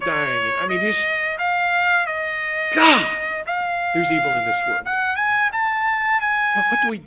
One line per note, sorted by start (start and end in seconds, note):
0.01 0.69 C#5
0.69 1.38 D#5
1.38 2.06 F5
2.06 3.44 D#5
3.46 4.84 F5
4.85 5.16 F#5
5.16 5.50 G#5
5.52 6.21 A5
6.21 6.90 G#5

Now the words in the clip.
dying. And I mean, just, God. There's evil in this world. What, what do we